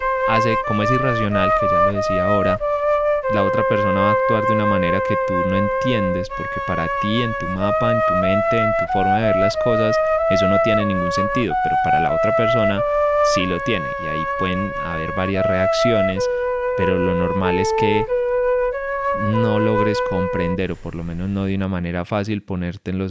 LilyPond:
\new Staff \with { instrumentName = "flute" } { \time 4/4 \tempo 4 = 93 c''4 d''4 dis''8 d''8 dis''4 | d''4 c''2.~ | c''4.~ c''16 cis''2 dis''16~ | dis''8. e''4 fis''8 e''8 dis''4 e''16~ |
e''8. cis''4 fis''4 e''4 d''16~ | d''8. cis''2. e''16~ | e''4 b'2 a'4 | b'4 cis''4 b'2 | }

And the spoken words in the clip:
hace, como es irracional, que ya lo decía ahora, la otra persona va a actuar de una manera que tú no entiendes, porque para ti, en tu mapa, en tu mente, en tu forma de ver las cosas, eso no tiene ningún sentido, pero para la otra persona sí lo tiene. Y ahí pueden haber varias reacciones, pero lo normal es que no logres comprender o por lo menos no de una manera fácil ponerte en los